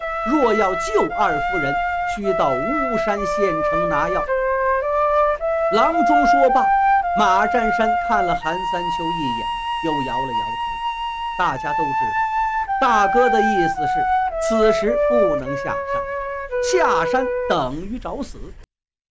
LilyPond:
\new Staff \with { instrumentName = "flute" } { \time 4/4 \tempo 4 = 109 e''2 f''2 | e''4.~ e''16 d''2 c''16~ | c''8. d''4 e''4 f''4 g''16~ | g''8. f''2~ f''8 ais''8.~ |
ais''1~ | ais''4 a''2 g''4~ | g''4 fis''4 e''4 d''4 | cis''2 b'2 | }